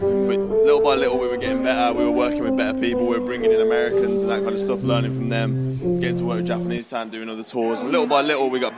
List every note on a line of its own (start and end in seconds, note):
0.00 0.48 G3
0.49 0.94 A3
0.94 1.43 B3
1.43 1.91 C4
1.95 2.42 D4
2.42 2.90 C4
2.90 3.39 B3
3.40 3.89 A3
3.89 4.81 G3
4.81 5.78 C3
5.82 6.78 F3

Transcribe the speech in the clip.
Mm-hmm. But little by little we were getting better. We were working with better people. We were bringing in Americans and that kind of stuff, learning from them. Getting to work with Japanese talent, doing other tours, and little by little we got